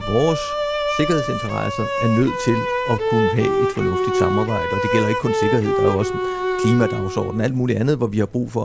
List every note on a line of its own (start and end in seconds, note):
0.00 1.49 D5
1.49 2.24 C#5
2.26 2.99 B4
2.99 3.36 A4
3.39 3.76 G4
3.79 4.48 F#4
4.48 5.23 B4
5.23 5.61 A4
5.64 5.99 G4
5.99 7.49 F#4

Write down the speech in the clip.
vores sikkerhedsinteresser er nødt til at kunne have et fornuftigt samarbejde. Og det gælder ikke kun sikkerhed, der er jo også klimadagsorden, alt muligt andet, hvor vi har brug for